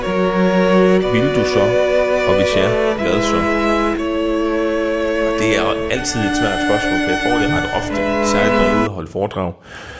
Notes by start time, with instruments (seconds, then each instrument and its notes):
0.00 cello F#3, viola F#4, violin A#4 C#5
1.01 cello B3, violin B4 D5
2.50 cello A3
2.96 cello G#3, viola E4, violin E5
3.96 cello A3, violin A4 C#5
5.92 cello D4, viola D4, violin F#5
7.89 cello G#3, violin B4 E5
8.39 viola B3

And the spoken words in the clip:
ville du så, og hvis ja, hvad så? Og det er altid et svært spørgsmål, for jeg får det ret ofte, særligt når jeg er ude og holde foredrag.